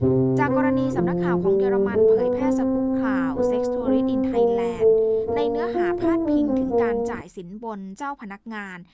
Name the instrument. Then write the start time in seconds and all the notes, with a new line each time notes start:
tuba
0.00 C3
0.47 C4
0.96 F3
1.42 G3
1.93 A3
2.17 B3
2.39 C4
3.36 B3
3.85 C4
4.33 A#3
4.78 A3
5.27 A#3
5.74 F4
6.01 E4
6.24 D4
6.47 C4
6.70 A#3